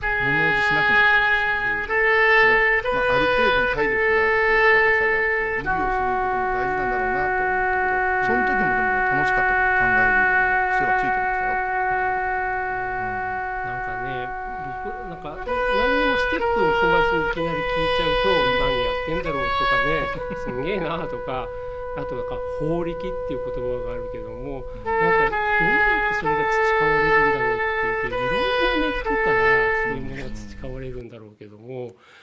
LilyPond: \new Staff \with { instrumentName = "oboe" } { \time 4/4 \tempo 4 = 64 gis'2 a'4 b'4 | a'2 fis'2~ | fis'1~ | fis'1~ |
fis'8 b'4 ais'4 b'4.~ | b'8 cis''4 b'2~ b'8~ | b'2~ b'8 a'8 gis'4 | a'2 b'4 a'4 | }